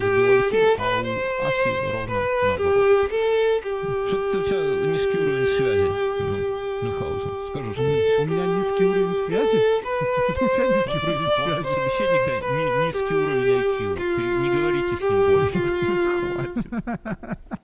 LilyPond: \new Staff \with { instrumentName = "violin" } { \time 4/4 \tempo 4 = 116 g'4 a'8 b'8 c''2 | b'4 g'4 a'4 g'4~ | g'1~ | g'2. a'4 |
g'2 a'4 b'4 | c''4 d''4. c''4. | b'4 g'2 f'4~ | f'4 g'4 f'2 | }